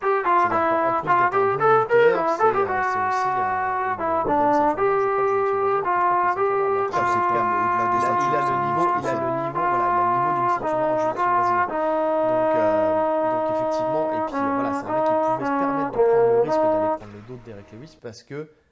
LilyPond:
\new Staff \with { instrumentName = "trombone" } { \time 4/4 \tempo 4 = 113 g'8 f'8 e'4 f'8 g'8 a'8 ais'8 | e'8 a'16 g'16 fis'2~ fis'8 e'8 | d'4 g'2 f'4 | g'4 f'2.~ |
f'4 e'4 f'2 | dis'4 f'4 dis'2~ | dis'2. cis'4 | dis'4 cis'4 ais4 dis'4 | }